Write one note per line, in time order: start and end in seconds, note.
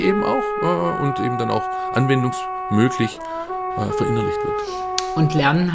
0.00 0.78 G#4
0.78 3.12 F#4
3.13 3.48 E4
3.48 3.87 F#4
3.89 4.66 G#4
4.66 5.43 F#4